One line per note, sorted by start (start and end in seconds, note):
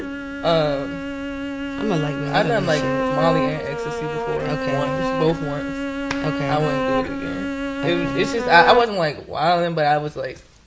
0.00 2.64 C#4
2.64 3.52 C4
3.52 4.40 A#3
4.40 5.29 C4
5.30 6.61 C#4
6.61 7.05 C4
7.07 8.37 C#4
8.37 8.81 B3